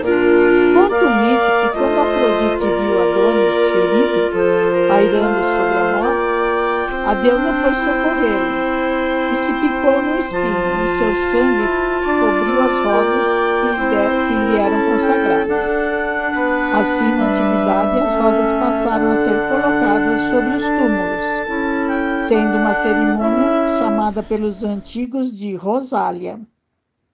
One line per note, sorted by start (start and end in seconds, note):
0.00 0.86 A#2
0.00 0.89 F4
0.00 0.90 A#4
0.07 0.91 D4
0.89 1.74 A#3
0.89 1.73 A#4
0.89 1.74 D5
0.89 1.71 F5
1.71 2.58 A3
1.71 7.30 F4
1.71 2.61 C5
1.71 2.57 D#5
2.58 4.30 A#3
2.58 4.32 A#4
2.58 4.32 D5
4.32 5.13 F3
4.32 4.72 A4
4.32 5.20 C5
4.72 5.15 A#4
5.13 5.99 A3
5.20 6.02 C5
5.20 6.02 F5
6.01 6.87 A#3
6.01 6.88 D5
6.01 10.30 G5
6.89 10.30 C4
6.89 12.02 C5
7.32 7.74 D4
7.76 10.31 E4
10.30 11.16 F3
10.30 13.74 F4
10.30 12.88 A5
11.18 11.58 F4
11.58 12.01 E4
12.02 12.45 D4
12.02 13.73 D5
12.45 12.88 C4
12.88 13.75 A#3
12.88 14.59 G5
13.73 14.61 C4
13.73 15.46 E4
13.73 14.37 C5
14.40 14.61 A#4
14.61 15.46 C#4
14.61 16.32 A4
14.61 15.02 A5
15.02 15.44 G5
15.46 18.04 D4
15.46 16.33 D4
15.46 17.18 F#5
16.32 17.18 B3
16.32 18.04 B4
17.18 18.01 G3
17.18 18.88 E5
18.01 18.87 A3
18.01 18.92 C#4
18.01 24.04 A4
18.88 20.61 D3
18.88 21.46 D4
18.88 20.59 F#5
20.60 21.47 D4
20.60 21.87 A5
21.46 22.31 C#4
21.46 22.31 E4
21.87 22.30 G5
22.31 23.16 D4
22.31 23.17 D4
22.31 23.18 F#5
23.17 24.02 C#4
23.17 24.05 E4
23.17 24.03 E5